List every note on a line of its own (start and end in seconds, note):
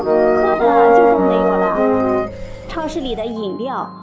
0.00 0.58 D#3
0.00 0.58 A#3
0.00 0.57 F#4
0.00 0.59 D#5
0.58 1.16 A#3
0.58 1.72 C#4
0.58 1.74 A#4
0.58 1.16 F5
1.17 1.73 F#3
1.17 2.32 D#5
1.72 2.30 G#3
1.72 2.29 C4
1.72 1.99 G#4
1.99 2.28 F#4